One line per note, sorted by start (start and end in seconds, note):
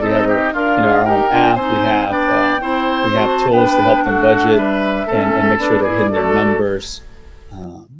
0.00 0.52 C4
0.00 0.54 D#4
0.00 0.27 A4
0.00 0.54 D#5
0.28 0.53 G4
0.53 1.04 D4
0.53 1.04 F4
0.53 0.80 A#4
0.53 1.05 F5
0.80 1.05 G#4
1.04 1.31 D#4
1.04 1.30 G4
1.04 1.55 A#4
1.04 1.55 G5
1.30 1.55 D4
1.30 1.56 F4
1.55 2.07 C4
1.55 2.07 D#4
1.55 2.07 C5
1.55 2.06 G#5
2.06 2.60 B3
2.06 2.59 D4
2.06 3.09 G5
2.12 2.61 D5
2.60 3.51 C4
2.60 3.12 E4
2.60 3.51 C5
3.12 3.51 F#4
3.12 3.52 A5
3.51 4.03 B3
3.51 5.07 D4
3.51 4.03 B4
3.51 4.04 G5
4.03 4.55 A3
4.03 4.56 F#4
4.03 4.52 F#5
4.52 5.05 G3
4.52 5.06 B4
4.52 5.55 E5
5.05 5.57 A3
5.05 5.58 C#4
5.05 5.83 A4
5.57 6.09 B3
5.57 5.84 D4
5.57 6.62 D5
5.83 6.10 E4
5.83 6.09 G#4
6.09 6.61 A3
6.09 6.63 F#4
6.09 6.64 A4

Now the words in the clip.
we have our you know our own app, we have um, we have tools to help them budget and, and make sure they're hitting their numbers. Um,